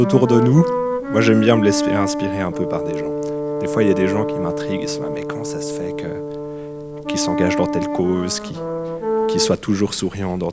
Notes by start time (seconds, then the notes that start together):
0.00 G3
0.23 A3
0.52 B3
1.01 C#4
1.49 D4
2.49 D3
7.03 D4
8.01 G#3
8.52 E3
8.99 A3